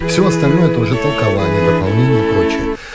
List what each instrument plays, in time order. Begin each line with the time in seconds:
0.00 cello E3, viola E4, violin G#4 B4
0.90 cello A3, violin A4 C#5
1.37 cello E3, violin G#4 B4
1.60 viola D4
1.83 cello A3, viola C#4, violin E4 A4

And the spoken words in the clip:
Все остальное это уже толкование, дополнение и прочее.